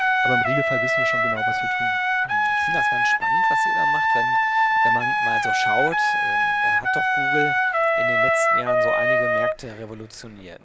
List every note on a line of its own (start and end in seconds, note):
0.00 0.44 F#5
0.44 1.35 E5
1.36 2.27 F#5
2.28 3.19 G#5
3.20 5.00 A5
5.00 5.44 G#5
5.44 5.89 F#5
5.91 6.82 G#5
6.83 7.73 F#5
7.73 8.64 E5
8.65 9.56 D#5